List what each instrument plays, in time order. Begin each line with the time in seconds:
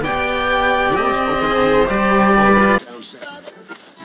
0.00 cello B3 G4, viola D5, oboe G5
0.95 cello C4, oboe D#5
1.38 cello G#4, viola C5
1.86 cello G3 G4, oboe D5
2.36 viola B4
2.59 cello F4